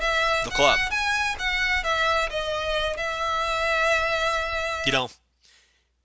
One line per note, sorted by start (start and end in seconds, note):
0.00 0.45 E5
0.50 0.90 F#5
0.90 1.35 G#5
1.39 1.83 F#5
1.83 2.29 E5
2.29 2.96 D#5
2.96 5.00 E5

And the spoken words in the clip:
the club. You know,